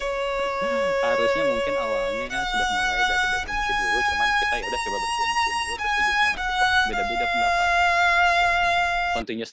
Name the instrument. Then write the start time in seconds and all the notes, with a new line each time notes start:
violin
0.00 C#5
2.29 F#5
3.47 G#5
4.62 A#5
5.78 G#5
6.37 F#5
6.92 F5